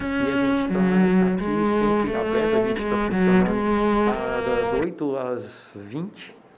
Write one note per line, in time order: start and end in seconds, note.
0.00 0.69 C#4
0.69 1.38 F#3
1.39 2.07 G#3
2.07 2.76 A3
2.78 3.11 G#3
3.11 3.46 F#3
3.46 4.14 G#3
4.14 4.83 A#3